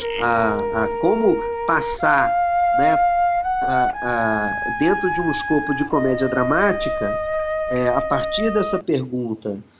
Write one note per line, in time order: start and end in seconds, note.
0.00 1.97 A#4
1.98 3.42 F5
3.42 3.92 F#5
3.92 5.89 G#5
5.91 8.81 D#5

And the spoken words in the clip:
a, a como passar, né, a, a, dentro de um escopo de comédia dramática, é, a partir dessa pergunta